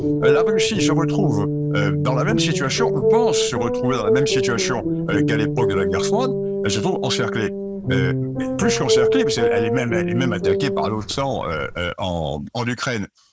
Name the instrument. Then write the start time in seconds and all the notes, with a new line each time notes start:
tuba
0.00 D3
0.20 A3
0.75 D3
2.27 E3
2.49 F#3
2.76 G3
3.00 A3
3.54 B3
4.03 A3
4.29 G3
4.56 F#3
4.81 E3
5.10 D3
5.55 G3
7.86 C3
8.35 C4
8.61 A#3
8.85 A3
9.37 A#3
9.89 F3
10.41 G3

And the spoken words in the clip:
la Russie se retrouve dans la même situation, on pense se retrouver dans la même situation qu'à l'époque de la guerre froide. Elle se trouve encerclée. Euh, plus qu'encerclée, parce qu'elle est même, elle est même attaquée par l'OTAN en, en Ukraine.